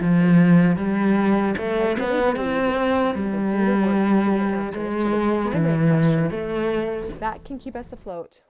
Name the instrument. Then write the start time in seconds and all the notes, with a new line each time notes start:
cello
0.00 F3
0.76 G3
1.57 A3
1.99 B3
2.36 C4
3.14 G3
4.73 G#3
5.53 E3
6.30 A3